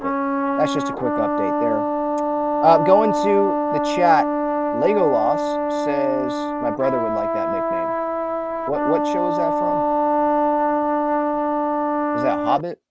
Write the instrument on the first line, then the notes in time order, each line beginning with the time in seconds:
trombone
0.00 C#4
1.00 D4
6.79 E4
8.72 D4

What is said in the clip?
But that's just a quick update there. Uh, going to the chat, Legolas says my brother would like that nickname. What what show is that from? Is that Hobbit?